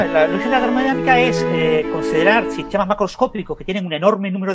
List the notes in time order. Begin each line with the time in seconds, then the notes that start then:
0.00 A3 C#4 A4 C#5
0.45 D4
0.89 E3 E4 G#4 B4
1.38 B3
1.81 A3 C#4 E4 A4